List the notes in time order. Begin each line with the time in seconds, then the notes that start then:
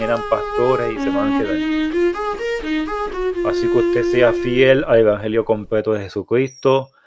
0.00 G#4
0.95 C#4
1.43 D#4
1.92 F4
2.14 G#4
2.39 A#4
2.63 D#4
2.86 G#4
3.13 F#4
3.33 F4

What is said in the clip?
eran pastores y se van a quedar. Así que usted sea fiel al Evangelio completo de Jesucristo,